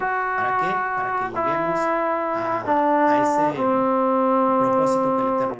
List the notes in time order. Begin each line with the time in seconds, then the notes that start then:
0.00 F#4
1.35 E4
2.65 D4
3.55 C4